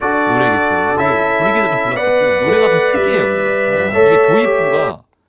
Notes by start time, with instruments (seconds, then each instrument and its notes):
0.00 tuba D4, trombone F#4, horn A4, trumpet D5
0.97 tuba C#4, trombone E4, trumpet E5
1.94 tuba B3, trombone B4, horn D5, trumpet F#5
2.45 tuba A3
2.94 tuba G3, trumpet E5
3.92 tuba A3, trombone A4, horn C#5
4.43 trombone G4